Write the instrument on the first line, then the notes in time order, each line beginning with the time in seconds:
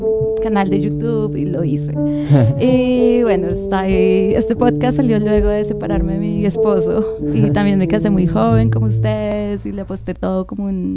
tuba
0.00 A3
0.64 D3
1.94 D4
2.31 C#4
2.61 B3
2.97 A3
3.23 G3
3.90 A3
4.56 D3
5.19 G#3
5.84 E3
6.54 A3
7.18 D3
7.82 E3
8.48 A2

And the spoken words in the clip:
canal de YouTube y lo hice. y bueno, está ahí. este podcast salió luego de separarme de mi esposo y también me casé muy joven como ustedes y le aposté todo como un...